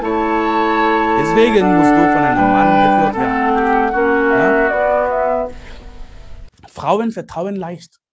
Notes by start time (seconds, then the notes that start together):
0.00 A3 E4 C#5 A5
1.58 D4 A4 F#5
2.34 G3 B4 G5
3.12 A3 C4 A4 F#5
3.54 G4
3.91 A#3 C#4 F#4
4.30 E5
4.68 B3 D5
5.09 E5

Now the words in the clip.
Deswegen musst du von einem Mann geführt werden. Ja? Frauen vertrauen leicht.